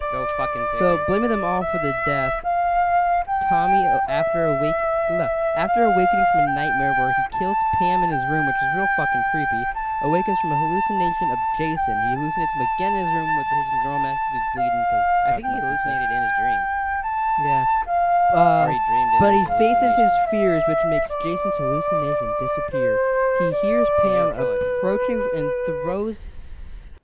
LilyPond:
\new Staff \with { instrumentName = "flute" } { \time 4/4 \tempo 4 = 74 d''2 e''4 f''4 | g''4 e''2 f''4 | g''4 a''4 g''2 | a''2~ a''8 g''8 a''4~ |
a''2 f''4 g''4~ | g''4 a''4 f''4 a''4 | f''4 e''4 d''2 | c''4 d''4 b'2 | }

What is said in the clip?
Go fucking figure. So blaming them all for the death, Tommy, after a awake, la- after awakening from a nightmare where he kills Pam in his room, which is real fucking creepy, awakens from a hallucination of Jason. He hallucinates him again in his room with Jason's normal mask. He's bleeding because I think he hallucinated in his dream, Yeah, uh, or he dreamed. In but he faces his fears, which makes Jason's hallucination disappear. He hears Pam approaching and throws